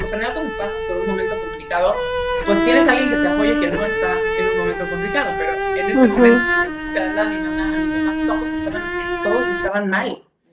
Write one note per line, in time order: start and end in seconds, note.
0.00 1.93 A4
1.93 2.41 B4
2.42 2.87 E4
2.87 3.72 D4
3.75 4.72 A4
4.72 6.17 G4
6.19 6.66 F4
6.66 8.71 D#4
8.72 9.68 F4